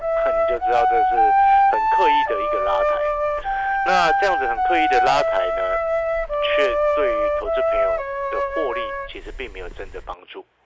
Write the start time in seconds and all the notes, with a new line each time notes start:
0.00 E5
0.58 F#5
1.15 G5
1.71 A5
2.26 D5
3.43 G5
4.55 F#5
5.12 E5
6.28 D5
7.43 E5
7.97 C#5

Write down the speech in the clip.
你就知道这是很刻意的一个拉抬，那这样子很刻意的拉抬呢，却对于投资朋友的获利其实并没有真的帮助